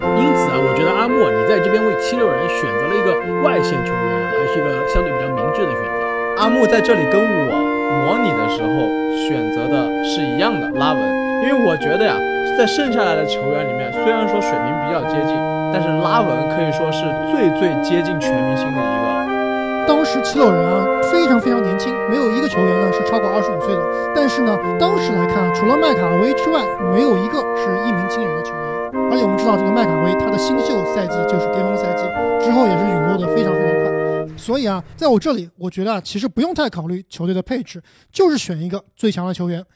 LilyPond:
<<
  \new Staff \with { instrumentName = "trumpet" } { \time 4/4 \tempo 4 = 56 f''4 c''4 d''4 c''4~ | c''4 d''4 dis''4 f''4 | g''2 gis''4 g''4 | f''2 g''2~ |
g''4 gis''4 g''4 f''4 | dis''2 d''4 c''4~ | c''4 d''2 c''4~ | c''4 f''2 dis''4 | }
  \new Staff \with { instrumentName = "horn" } { \time 4/4 a'8 ais'8 c''4. ais'8 a'8 ais'8 | c''4. ais'8 a'4 ais'4~ | ais'2 c''4 g'4 | c''4 ais'2.~ |
ais'4 c''8 d''8 dis''4 c''4 | ais'4 c''4. ais'8 a'4 | c''4 ais'2 g'4~ | g'4 c''4 ais'8 gis'8 g'4 | }
  \new Staff \with { instrumentName = "trombone" } { \time 4/4 c'4 f'2.~ | f'2 dis'4 f'4 | dis'1~ | dis'4 d'4 dis'2~ |
dis'4. f'8 g'4 c'4 | g'4 f'2.~ | f'2. dis'4~ | dis'2 d'4 ais4 | }
  \new Staff \with { instrumentName = "tuba" } { \time 4/4 f8 g8 a4 ais4 f4 | a4 ais4 c'4 d'4 | dis'4 d'4 c'4 ais4 | gis4 ais4 dis2 |
dis'8 d'8 c'4. ais8 a4 | g4 a4 ais4 f4 | a4 ais2 c'4~ | c'8 ais8 gis4 ais4 dis4 | }
>>